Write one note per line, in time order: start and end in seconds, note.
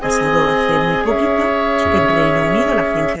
0.00 1.05 C4
0.00 3.16 G#4
0.00 1.04 D#5
0.00 1.05 G#5
1.04 3.16 C#4
1.04 3.15 C#5
1.04 3.16 E5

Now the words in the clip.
pasado hace muy poquito, que en Reino Unido la Agencia